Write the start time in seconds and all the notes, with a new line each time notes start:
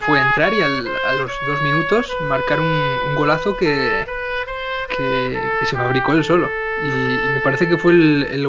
0.00 G#4
0.40 C#5
0.84 C5
1.26 C#5
2.08 B4
3.64 A4
4.06 B4
4.46 C5
4.88 B4
5.33 A4
5.74 G4
6.16 A4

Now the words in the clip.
fue entrar y a los dos minutos marcar un, golazo que, que, se fabricó él solo. Y, me parece que fue el,